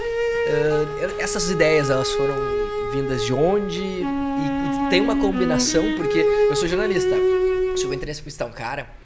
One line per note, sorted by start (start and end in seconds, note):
0.00 0.67 A#4
0.70 4.00 G#4
4.00 5.32 C#4
5.32 5.66 B3
5.67 5.99 D#4
5.99 6.66 G#4
6.69 8.03 F#4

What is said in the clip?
Uh, essas ideias, elas foram vindas de onde? E, e, tem uma combinação, porque eu sou jornalista. Se eu vou entrevistar um cara